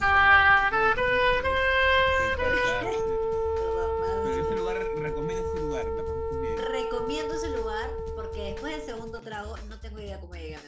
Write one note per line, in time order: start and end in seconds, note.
0.00 0.71 G4
0.71 0.95 A4
0.96 1.43 B4
1.43 2.37 C5
2.37 2.84 B4
2.84 9.19 A4